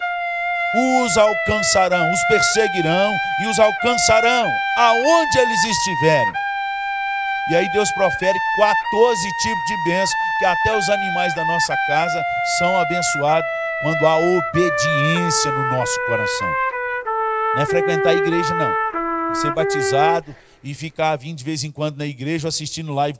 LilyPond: \new Staff \with { instrumentName = "trumpet" } { \time 4/4 \tempo 4 = 95 f''2 e''4 f''4 | g''2 f''4 g''4 | a''4 ais''4 g''2~ | g''4 a''4 ais''2 |
a''4 g''4 a''8 g''8 f''4~ | f''4 e''2 d''4 | a'4 b'4 c''8 b'8 a'4 | g'4 a'4 e'4 g'4 | }